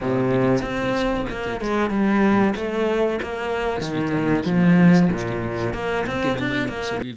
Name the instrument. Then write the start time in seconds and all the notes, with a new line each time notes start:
cello
0.00 C3
0.61 C4
1.29 A#3
1.60 G#3
1.90 G3
2.55 A3
3.22 A#3
3.80 D#3
4.44 F3
5.12 A#2
5.73 A#3
6.06 C4
6.38 D4
6.68 A#3